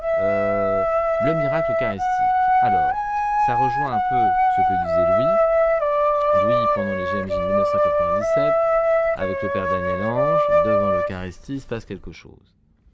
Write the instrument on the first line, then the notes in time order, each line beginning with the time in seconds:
flute
0.00 E5
1.95 F#5
2.91 G#5
3.89 F#5
4.84 E5
5.80 D5
6.77 C#5
7.28 D5
8.20 E5
9.18 C#5
10.14 D5